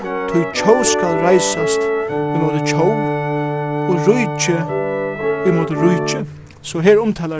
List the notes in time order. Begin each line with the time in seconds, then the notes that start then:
0.00 F#3 C#4 A#4 F#5
0.30 E5
0.54 B3 D4 F#4 D5
0.82 A3
1.05 G3 B4 E5
1.55 A3 C#4 A4
2.08 D3 D4 F#5
4.44 B4
4.52 C#5
4.66 G3 B4 E5
5.16 A3 C#4 A4
5.44 G4
5.70 D3 A3 F#4 D5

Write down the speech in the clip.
til tjå skal reisast imot tjå, og rujtje imot rujtje. Så her omtalar